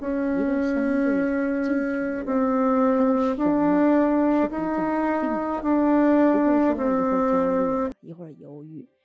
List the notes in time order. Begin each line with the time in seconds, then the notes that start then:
0.00 C#4
2.25 C4
3.37 D4
4.50 D#4
5.62 D4
6.77 C4